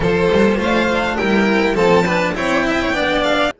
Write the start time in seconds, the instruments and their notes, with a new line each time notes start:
0.00 double bass F3, cello F4, violin A4 C5
0.30 double bass G3
0.57 double bass A3, violin C5 F5
1.17 double bass G3, cello E4, violin A#4 G5
1.74 double bass F3, cello C4, violin A4 A5
2.03 cello D4, violin B4
2.34 double bass C4, cello E4, violin C#5 G5
2.66 violin E5
2.81 violin C#5
2.91 double bass B3, cello D4, violin D5
3.22 violin F5